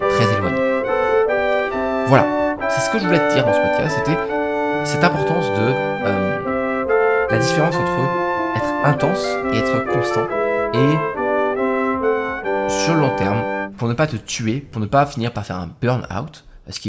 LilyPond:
<<
  \new Staff \with { instrumentName = "trumpet" } { \time 4/4 \tempo 4 = 140 d''4 e''4 fis''4 g''4 | a''2 g''4 fis''4 | g''4 a''8 g''8 fis''2 | g''2. e''4 |
f''4 g''4 a''2~ | a''4 g''8 f''8 e''4 d''4 | e''4 c''4 d''4 e''4 | fis''4 g''2. | }
  \new Staff \with { instrumentName = "horn" } { \time 4/4 b'4 c''2 d''4 | e''4 d''4 e''4 d''4~ | d''4 a'2. | b'2 d''4 c''4~ |
c''1 | d''2 c''4 b'8 a'8 | b'4 a'4 g'2 | a'4 b'2. | }
  \new Staff \with { instrumentName = "trombone" } { \time 4/4 g'2 a'4 g'4~ | g'4 fis'4 e'4 a'4 | d'4 e'4 d'2~ | d'2 g'2 |
a'4 g'4 f'2~ | f'4 g'2 gis'8 a'8 | e'2 d'4 c'4~ | c'4 d'2. | }
  \new Staff \with { instrumentName = "tuba" } { \time 4/4 g4 c'4 b8 a8 b4 | c'4 d'4 cis'4 d'4 | b4 cis'4 d'4 d4 | g2 b4 c'4 |
a4 e4 f4 f'8 e'8 | d'8 c'8 b4 c'4 f'4 | gis4 a4 b4 c'4 | a4 g2. | }
>>